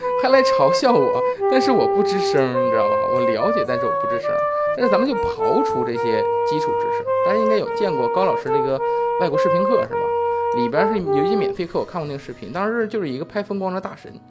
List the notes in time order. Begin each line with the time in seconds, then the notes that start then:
0.00 B4
0.26 C5
0.83 B4
1.36 G4
2.52 C5
3.37 D5
3.65 C#5
4.21 D5
4.79 C5
5.09 A#4
5.35 A4
5.92 A#4
7.04 C5
7.63 A#4
8.43 A4
8.76 A#4
9.31 C5
9.89 A#4
10.71 A4
11.01 G4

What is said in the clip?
还来嘲笑我，但是我不吱声，你知道吧？我了解，但是我不吱声。但是咱们就刨除这些基础知识，大家应该有见过高老师这个外国视频课是吧？里边是有一些免费课，我看过那个视频，当时就是一个拍风光的大神，